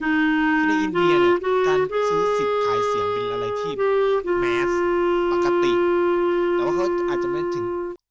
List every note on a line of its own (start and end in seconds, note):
0.00 0.92 D#4
0.92 1.39 F4
1.40 1.87 F#4
1.89 3.75 G#4
3.75 4.22 G4
4.23 7.96 F4